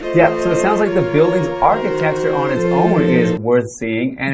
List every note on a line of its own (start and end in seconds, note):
0.00 0.85 A3
0.00 1.69 F4
0.00 0.86 C5
0.00 0.85 D#5
0.85 1.70 A#3
0.85 2.55 A#4
0.85 1.69 C#5
1.69 2.55 D#3
1.69 2.53 F#4
1.69 3.37 C5
2.53 3.37 F3
2.53 2.96 F4
2.53 3.37 A4
2.96 3.37 D#4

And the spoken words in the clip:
Yeah, so it sounds like the building's architecture on its own is worth seeing, and